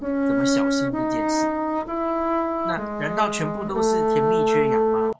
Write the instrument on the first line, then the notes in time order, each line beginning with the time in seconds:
bassoon
0.00 C#4
0.92 D#4
1.86 E4
2.76 G#3
3.73 A3